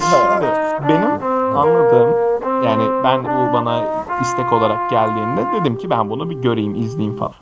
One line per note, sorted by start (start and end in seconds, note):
0.00 0.41 F4
0.41 0.81 D#4
0.82 1.19 D4
1.19 1.60 C4
1.60 2.41 A#3
2.43 3.24 C4
3.25 3.65 D4
3.65 4.06 D#4
4.08 5.69 F4
5.69 7.28 G4